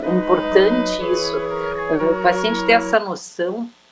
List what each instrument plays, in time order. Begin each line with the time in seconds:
0.00 bassoon G#3, clarinet D#4, oboe B4, flute D#5
0.50 bassoon F#3
0.98 bassoon E3, clarinet G#4, flute C#5
1.49 oboe A#4
1.77 oboe G#4
1.96 bassoon F#3, clarinet F#4, oboe A#4
2.47 clarinet E4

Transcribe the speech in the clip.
É importante isso. Uh, o paciente ter essa noção